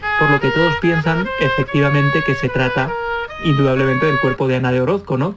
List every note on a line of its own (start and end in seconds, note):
0.02 0.40 G#4
0.40 0.81 A#4
0.82 1.02 G#4
1.03 1.24 A#4
1.24 1.65 C5
1.67 2.47 C#5
2.47 2.87 B4
2.87 3.28 A#4
3.28 3.70 D#5
3.75 4.37 C#5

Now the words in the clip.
Por lo que todos piensan efectivamente que se trata indudablemente del cuerpo de Ana de Orozco, ¿no?